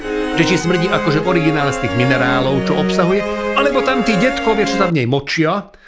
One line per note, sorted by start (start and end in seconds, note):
0.00 0.63 C4
0.00 0.60 D#4
0.00 0.32 G#4
0.00 1.22 F#5
0.32 0.63 A#4
0.60 1.23 G#3
0.60 1.82 G#4
0.60 1.23 C5
1.23 1.54 C#4
1.23 3.06 C#5
1.23 2.47 F5
1.54 1.85 C4
1.85 2.15 A#3
1.85 2.46 C#4
2.15 2.46 G#3
2.47 3.07 F#3
2.47 3.07 A#4
2.47 3.70 D#5
3.06 3.66 G#3
3.06 4.26 G#4
3.06 3.67 C5
3.66 3.96 C#4
3.66 4.60 C#5
3.66 4.90 F5
3.99 4.29 C4
4.26 4.61 A#3
4.26 4.88 C#4
4.61 4.90 G#3
4.61 4.90 C5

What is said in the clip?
že či smrdí akože originál z tých minerálov, čo obsahuje, alebo tam tí detkovia, čo sa v nej močia,